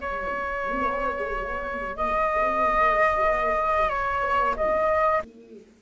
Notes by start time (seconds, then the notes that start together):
0.00 C#5
1.96 D#5
3.89 C#5
4.56 D#5